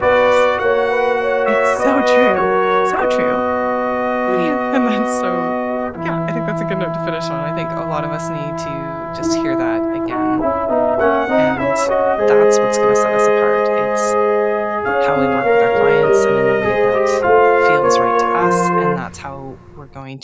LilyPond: <<
  \new Staff \with { instrumentName = "trumpet" } { \time 4/4 \tempo 4 = 101 d''4 fis''4. e''8 dis''4 | cis''4 dis''2.~ | dis''2 gis''2~ | gis''1~ |
gis''2~ gis''8 fis''4 e''8 | dis''1~ | dis''4 f''2 dis''4~ | dis''4 f''4 cis''4 c''4 | }
  \new Staff \with { instrumentName = "horn" } { \time 4/4 b'4 cis''8 b'8 cis''4 b'4 | ais'4 b'2.~ | b'1~ | b'1~ |
b'4. e''4. dis''8 cis''8~ | cis''8 c''2.~ c''8~ | c''4 cis''2. | c''2~ c''8 ais'4 a'8 | }
  \new Staff \with { instrumentName = "trombone" } { \time 4/4 fis'1~ | fis'1~ | fis'2 e'2~ | e'1~ |
e'4 fis'8 e'8 dis'8 cis'8 dis'8 e'8 | fis'8 gis'2.~ gis'8~ | gis'2 ais'2 | gis'8 g'8 f'2. | }
  \new Staff \with { instrumentName = "tuba" } { \time 4/4 b4 ais2 b4 | fis4 b2.~ | b2 e2~ | e2.~ e8 e'8~ |
e'4 dis'8 cis'8 b8 ais8 c'8 cis'8~ | cis'8 gis2.~ gis8~ | gis4 cis'8 c'8 ais8 gis8 g4 | gis4 a4 ais4 f4 | }
>>